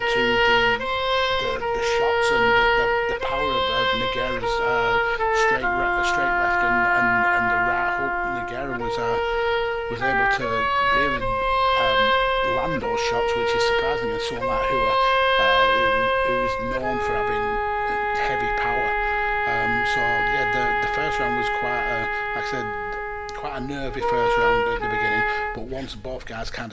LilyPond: \new Staff \with { instrumentName = "oboe" } { \time 4/4 \tempo 4 = 75 ais'4 c''4 ais'2 | c''4. ais'4 a'8 f'4~ | f'2. ais'4~ | ais'8 g'8 cis''4 c''2 |
ais'2 c''2~ | c''4 gis'2.~ | gis'1~ | gis'2 ais'4 gis'4 | }